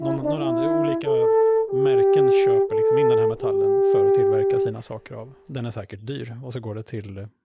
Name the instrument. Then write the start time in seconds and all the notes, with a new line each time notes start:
horn
0.00 E4
0.21 D4
0.36 E4
1.03 A4
1.68 G4
2.68 A4
3.40 G4